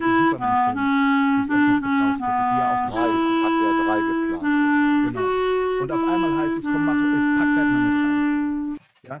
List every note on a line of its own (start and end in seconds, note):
0.00 0.35 E4
0.38 0.74 B3
0.74 1.47 C#4
1.47 1.80 D4
1.80 2.17 C#4
2.18 2.91 B3
2.92 4.39 E4
4.39 5.12 D4
5.13 5.86 F#4
5.87 6.61 E4
6.61 8.77 D4